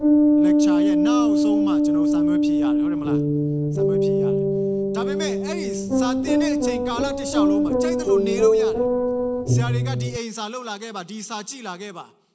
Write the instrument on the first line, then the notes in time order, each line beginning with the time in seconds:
tuba
0.00 D4
3.04 D3
3.75 G3
5.90 C4
6.27 D4
6.60 B3
6.97 C#4
7.32 D4
7.69 B3
8.05 G3
8.37 A3
8.73 B3
9.47 B2